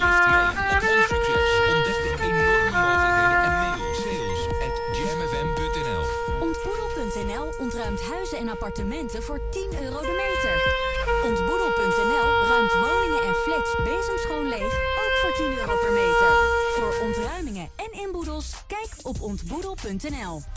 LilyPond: \new Staff \with { instrumentName = "oboe" } { \time 4/4 \tempo 4 = 111 f'4 g'8 a'8 ais'2 | a'4 f'2 ais'4~ | ais'1~ | ais'1~ |
ais'2~ ais'8 c''4.~ | c''8 ais'2.~ ais'8~ | ais'2. c''4~ | c''4 ais'2. | }